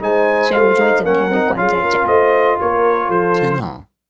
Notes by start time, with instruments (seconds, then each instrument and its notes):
0.00 tuba G#3, trombone D#4, horn C5, trumpet G#5
0.52 tuba A3, trombone F4, trumpet F5
0.79 trombone D#4
1.03 tuba A#3, trombone C#4, horn A#4, trumpet F#5
1.28 tuba C4, trombone D#4
1.54 tuba C#4, trombone F4, horn G#4, trumpet F5
1.82 horn A#4
2.05 tuba A3, horn C5, trumpet D#5
2.59 tuba A#3, horn A#4, trumpet C#5
3.07 tuba F3, horn A4, trumpet C5